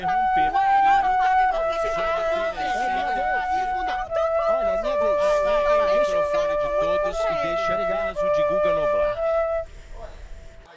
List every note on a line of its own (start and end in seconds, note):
0.00 0.51 F#5
0.52 1.01 G5
1.01 1.51 F#5
1.51 2.53 E5
2.54 4.07 F#5
4.08 4.82 E5
4.82 7.11 D5
7.11 8.13 E5
8.14 9.14 D5
9.14 9.65 E5